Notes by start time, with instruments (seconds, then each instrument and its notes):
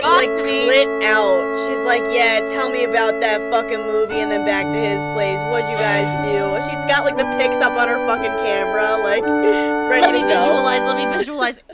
0.00 tuba A3, trombone C#4, horn A4, trumpet E5
4.09 tuba D4, trombone D4, trumpet F#5
4.59 tuba D3
6.15 tuba C#4
7.13 tuba B3, horn B4, trumpet G5
8.15 tuba C#4, trombone E4, horn A4
9.19 trombone D4, tuba D4, trumpet F#5
10.17 tuba G3, horn B4, trumpet G5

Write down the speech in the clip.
Talk like to me. clit out. She's like, yeah, tell me about that fucking movie, and then back to his place. What'd you guys do? She's got like the pics up on her fucking camera, like ready let me go. visualize. Let me visualize.